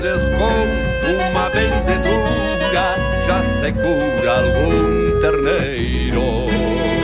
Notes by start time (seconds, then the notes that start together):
0.00 C5
1.84 C#5
3.75 C5
4.67 G#4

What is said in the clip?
vezes com uma benzedura já se cura algum terneiro.